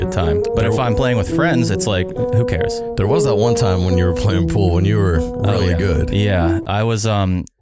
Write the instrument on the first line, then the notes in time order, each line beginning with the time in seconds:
tuba
0.00 F#3
0.20 G#3
0.41 A#3
0.83 B3
1.28 E3
1.72 F#3
2.15 B3
2.57 A#3
3.02 G#3
3.41 A#3
3.88 B3
4.28 E3
5.13 B3
6.41 E4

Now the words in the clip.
good time. But There if w- I'm playing with friends, it's like who cares? There was that one time when you were playing pool when you were really Oh, yeah. good. Yeah, I was um